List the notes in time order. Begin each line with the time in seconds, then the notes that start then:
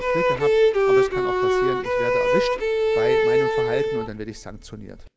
0.00 B4
0.39 A4
0.73 G4
1.11 F#4
1.84 B4
2.59 A4